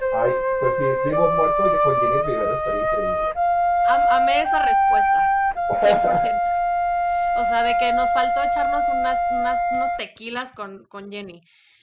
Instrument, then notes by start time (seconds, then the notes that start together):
flute
0.00 C5
1.11 D5
2.22 D#5
3.34 F5
4.42 G5
5.55 F5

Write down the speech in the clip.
Ay, pues si es vivo o muerto, yo con Jenny Rivera estaría increíble. Am- amé esa respuesta. 100%. O sea, de que nos faltó echarnos unas, unas- unos tequilas con, con Jenny.